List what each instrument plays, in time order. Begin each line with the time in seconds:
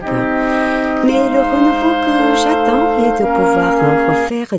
0.00 bassoon C4, clarinet D#4, oboe G4, flute D#5
1.06 bassoon G#3, oboe C5, flute F5
2.17 bassoon A3
3.21 bassoon A#3, clarinet C#4, oboe A#4
3.77 oboe G#4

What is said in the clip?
peu. Mais le renouveau que j'attends est de pouvoir refaire